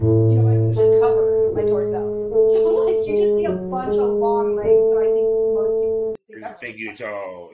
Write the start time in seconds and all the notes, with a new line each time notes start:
0.00 A2
0.75 A3
1.54 G#3
2.31 A3
3.07 G#3
3.46 F#3
3.85 G#3
4.63 A3